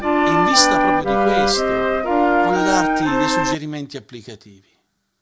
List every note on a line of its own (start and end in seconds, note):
0.00 0.52 D4
0.00 0.51 F4
0.00 1.03 D5
0.00 0.51 A5
0.51 1.03 B3
0.51 1.02 D4
0.51 1.02 G5
1.02 1.54 G3
1.02 2.02 G4
1.02 1.52 B4
1.02 1.55 F5
1.52 2.05 C4
1.52 2.03 C5
1.52 2.05 D#5
2.02 2.53 D4
2.02 2.53 F4
2.02 3.04 A#4
2.02 2.54 F5
2.53 3.04 D#4
2.53 3.55 D#4
2.53 3.05 G5
3.04 3.55 C4
3.04 3.55 C5
3.04 3.55 A5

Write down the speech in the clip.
E in vista proprio di questo voglio darti dei suggerimenti applicativi.